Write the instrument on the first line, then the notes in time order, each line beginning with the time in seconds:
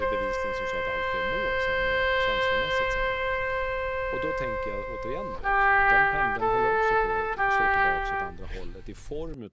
oboe
0.00 C5
5.42 G4
6.40 A4
7.37 G4